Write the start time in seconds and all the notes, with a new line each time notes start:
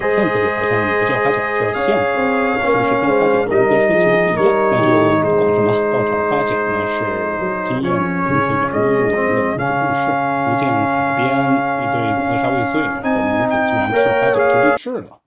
0.00 G#3 G#4 C5 D#5
1.74 C#4 C#5 F5
2.14 C4
2.61 A#3 C#4
3.05 G#3 C5
3.46 G3 D#4 A#4 D#5
3.91 F3 G#4
4.33 G3 A#4 C#5
4.77 D#3 G4
5.19 G#3 G#4 C5
7.39 F#3
7.81 F3 C#4 C#5
8.28 C#3
8.72 G#3 D#5
9.13 C4
9.55 C#3 C#4 F5
12.18 C#4
13.02 C4 D#4 G#5
13.50 G5
13.91 A#3 A#4 C#5
14.34 G#4 F5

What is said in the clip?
片子里好像不叫花甲，叫线子吧？是不是跟花甲严格说其实不一样？那就不管什么。爆炒花甲呢是金燕玲和杨佑宁的母子故事。福建海边一对自杀未遂的母子居然吃了花甲就励志了。